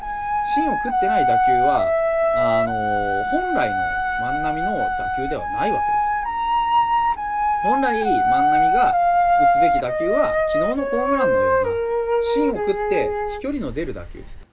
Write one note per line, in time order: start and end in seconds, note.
0.00 0.90 G#5
0.90 1.77 F#5
1.77 2.66 E5
2.66 5.35 F#5
5.35 6.24 G#5
6.24 7.14 A#5
7.16 8.03 G#5
8.03 8.91 F#5
8.91 9.81 F5
9.85 10.75 D#5
10.75 11.19 C#5
11.19 11.63 C5
11.63 12.53 A#4
12.54 13.43 G#4